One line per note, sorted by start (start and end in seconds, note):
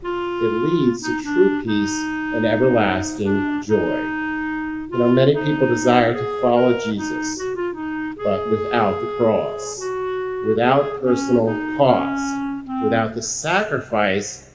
0.02 1.01 F4
1.01 1.21 D#4
1.23 1.64 D4
1.64 3.22 D#4
3.22 3.63 D4
3.67 4.88 D#4
4.88 5.29 F4
5.32 6.11 D#4
6.11 6.52 G#4
6.53 6.94 A#4
6.95 7.36 D#4
7.36 7.55 F#4
7.55 7.73 F4
7.73 8.14 D#4
8.15 9.77 G#4
9.77 10.59 F#4
10.59 11.00 G#4
11.01 11.42 C#4
11.42 11.83 D#4
11.84 12.64 C#4
12.64 13.05 C4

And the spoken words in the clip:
It leads to true peace and everlasting joy. You know, many people desire to follow Jesus, but without the cross, without personal cost, without the sacrifice